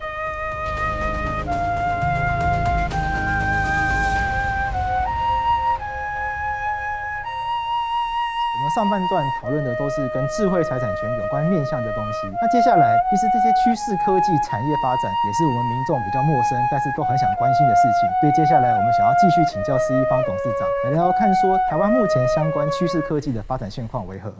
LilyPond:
\new Staff \with { instrumentName = "flute" } { \time 4/4 \tempo 4 = 83 dis''2 f''2 | g''2~ g''8 fis''8 ais''4 | gis''2 ais''2~ | ais''4 dis''2.~ |
dis''4 f''4 fis''4 gis''4 | ais''2 gis''4. fis''8 | f''4 fis''4 f''4 dis''4 | cis''4 fis''4 dis''4 cis''4 | }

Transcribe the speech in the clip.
上半段讨论的都是跟智慧财产权有关面向的东西。那接下来，其实这些趋势科技产业发展也是我们民众比较陌生，但是都很想关心的事情。所以接下来我们想要继续请教施一方董事长来聊聊看，说台湾目前相关趋势科技的发展现况为何？